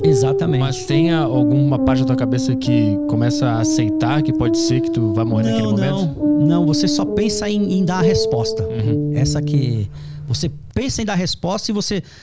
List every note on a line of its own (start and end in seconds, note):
0.00 0.44 G4
0.45 0.88 F#4
0.88 1.31 E4
1.31 1.75 D4
1.75 2.64 C4
2.64 3.53 D4
3.53 4.42 D#4
4.42 5.28 E4
5.28 6.16 C#4
6.18 7.05 D4
7.05 7.93 G#3
7.97 8.83 A3
8.83 9.71 D3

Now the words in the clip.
Exatamente. Mas tem a- alguma parte da tua cabeça que começa a aceitar que pode ser que tu vai morrer naquele não, momento? não, não, você só pensa em, em dar a resposta. Uhum. Essa que. Você pensa em dar a resposta e você,